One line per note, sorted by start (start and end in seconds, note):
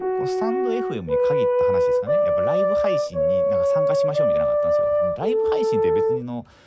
0.00 1.01 F#4
1.07 2.05 B4
2.05 3.09 D5
3.12 4.14 C#5
4.14 5.17 D5
5.20 6.22 A4